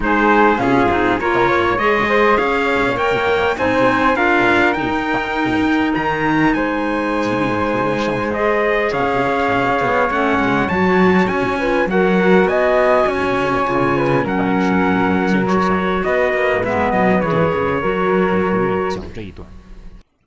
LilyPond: <<
  \new Staff \with { instrumentName = "trumpet" } { \time 4/4 \tempo 4 = 101 c''4 gis'4 cis''4 dis''4 | f''4 g''4 gis''4 f''4 | g''2 ais''4 gis''4~ | gis''2 dis''4 f''4~ |
f''4 fis''4 a''4 gis''4 | fis''4 gis''2. | fis''2 cis''4 dis''4 | e''8 dis''8 cis''2. | }
  \new Staff \with { instrumentName = "flute" } { \time 4/4 gis'4 f'4 ais'8 cis''4 c''8 | cis''2 c''4 ais'4~ | ais'2. c''4~ | c''2. cis''4~ |
cis''2.~ cis''8 b'8 | ais'4 dis''4 cis''4. b'8 | ais'2. b'4~ | b'2 ais'2 | }
  \new Staff \with { instrumentName = "clarinet" } { \time 4/4 dis'4 cis'8 dis'8 f'4 gis'4~ | gis'4 ais'4 dis'4 f'4 | dis'1~ | dis'2 gis'2~ |
gis'4 cis'4 fis'4. f'8 | fis'2. f'4 | cis'2 fis'2 | b4 gis'4 fis'2 | }
  \new Staff \with { instrumentName = "cello" } { \time 4/4 gis4 cis'8 c'8 ais4 gis4 | cis'4 ais4 c'4 d'4 | dis'2 dis4 gis4~ | gis2. cis'4~ |
cis'8 b8 a8 gis8 fis4 cis'4 | fis4 b4 cis'4 cis4 | fis2. b8 ais8 | gis8 fis8 e8 cis8 fis2 | }
>>